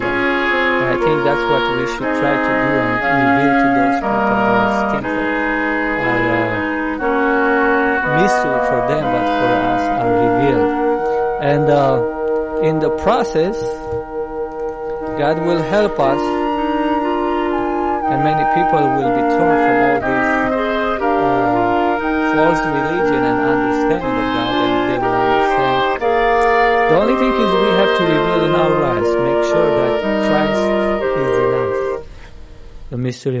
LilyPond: <<
  \new Staff \with { instrumentName = "flute" } { \time 4/4 \tempo 4 = 60 cis''2 dis''4 f''4 | dis''4 b'2 cis''4 | dis''4 f''4. fis''4. | g''1 |
ais''4. gis''8 g''4 f''4 | dis''4 f''4 g''2 | gis''4 g''4 f''4 dis''4~ | dis''4 d''4 dis''4 c''4 | }
  \new Staff \with { instrumentName = "oboe" } { \time 4/4 gis'4 ais'4 gis'2 | ais'4 gis'2 fis'4~ | fis'4 b'4 ais'2~ | ais'1~ |
ais'2.~ ais'8 gis'8 | g'8 c''8 ais'2. | c''4 ais'8 c''8 d''4 c''4~ | c''4 ais'2. | }
  \new Staff \with { instrumentName = "clarinet" } { \time 4/4 f'2 dis'4 cis'4 | ais4 dis'4 e'8 dis'8 cis'4 | b8 ais8 dis'4 d'4 dis'4~ | dis'1 |
f'8 dis'8 f'4 dis'4 d'4 | dis'8 gis'8 g'8 f'8 dis'4 d'4 | dis'8 f'8 g'4 gis'4 g'4 | f'2 dis'8 f'8 g'4 | }
  \new Staff \with { instrumentName = "bassoon" } { \time 4/4 cis'8 c'8 ais4 c'4 cis'4 | g4 gis2 ais4 | b4 gis4 ais4 dis4~ | dis2. dis'4 |
d'2 dis'4 ais4 | c'4 d'4 dis'4 ais4 | c'8 d'8 dis'4 ais4 c'8 ais8 | a8 f8 ais8 a8 g4 dis4 | }
>>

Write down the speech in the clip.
them. And I think that's what we should try to do and reveal to those people those things that are uh, mystery for them, but for us are revealed. And uh, in the process, God will help us, and many people will be turned from all these. uh, false religion and understanding of God, and they will understand the only thing is we have to reveal in our lives, make sure that Christ is in us. The mystery